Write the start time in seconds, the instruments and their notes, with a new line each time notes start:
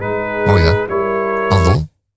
0.00 tuba G#3, trombone D#4, horn G#4, trumpet B4
0.88 tuba G3, trombone E4, horn A#4, trumpet C#5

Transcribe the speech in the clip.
Mooi hè? Handel.